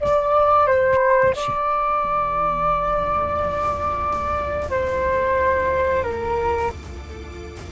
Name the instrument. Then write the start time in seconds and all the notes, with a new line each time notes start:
flute
0.00 D5
0.67 C5
1.35 D5
4.69 C5
6.03 A#4